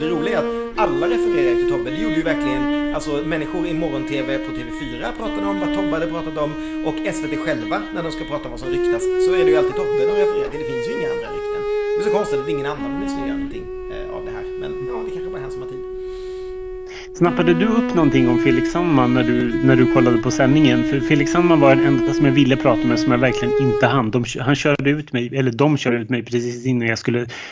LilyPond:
\new Staff \with { instrumentName = "viola" } { \time 4/4 \tempo 4 = 80 ais4 f'4. dis'8 d'4 | dis'2. d'4 | dis'2.~ dis'8 f'8 | fis'4 gis'4 ais'4 gis'4~ |
gis'4 cis'4 fis'2~ | fis'2. b4 | e'4 dis'4 e'4 dis'4 | e'2 dis'4 gis'4 | }